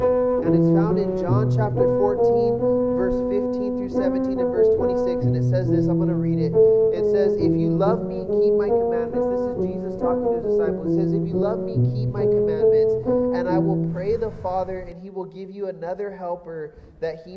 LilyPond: \new Staff \with { instrumentName = "tuba" } { \time 4/4 \tempo 4 = 138 b4 e4 fis4 b,4 | b4 ais4 b2~ | b4 c'4 b8 a8 b4 | b,4 e2 a4 |
gis4 e4 fis4 gis4 | ais4 b4 fis4 b8 ais8 | gis8 fis8 e4 fis4 b,4 | gis4 a4 b4 e4 | }